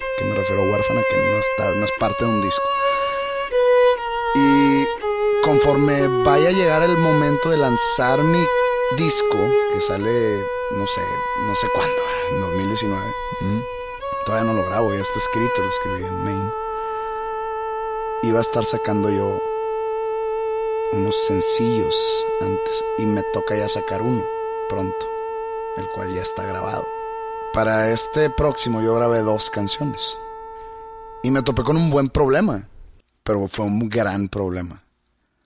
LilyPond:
\new Staff \with { instrumentName = "violin" } { \time 4/4 \tempo 4 = 60 c''2 cis''4. b'8 | ais'4 gis'4 fis'8 b'4 ais'8 | b'4 gis'4 b'2~ | b'2 cis''4 b'4 |
a'1~ | a'1~ | a'1~ | a'1 | }